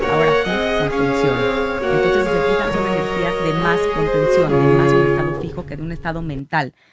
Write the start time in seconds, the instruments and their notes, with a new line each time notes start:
0.00 double bass A#3, viola A#4, violin C#5, oboe F#5
0.44 double bass C4, viola G#4, violin D#5
0.89 double bass C#4, violin C#5, oboe F5
1.36 double bass C4
1.81 double bass A#3, viola F#4, oboe F#5
2.24 double bass G#3, viola G#4, oboe F5
2.67 double bass F#3, viola A#4, oboe D#5
3.60 double bass G#3, viola G#4
4.05 violin C5
4.22 viola F#4
4.48 double bass C#3, viola F4, violin G#4, oboe C#5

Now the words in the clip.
Ahora sí, contención. Entonces, si se fijan, son energías de más contención, de más un estado fijo que de un estado mental.